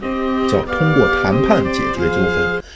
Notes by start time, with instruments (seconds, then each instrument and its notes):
0.00 viola C4 G4, tuba C4, oboe D#5
0.66 tuba B3, viola G4 D5, oboe F5
1.30 tuba C4, viola C5, oboe D#5
1.64 oboe D5
1.94 tuba F3, viola G#4, oboe F5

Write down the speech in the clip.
叫通过谈判解决纠纷，